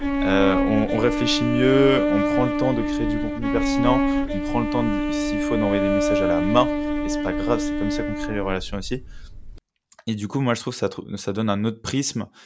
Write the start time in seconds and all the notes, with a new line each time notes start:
0.00 C#4
0.86 D4
3.41 C#4
4.28 D4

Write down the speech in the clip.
euh, on, réfléchit mieux, on prend le temps de créer du contenu pertinent, on prend le temps, s'il faut, d'envoyer des messages à la main, et c'est pas grave, c'est comme ça qu'on crée les relations aussi. Et du coup, moi, je trouve que ça, donne un autre prisme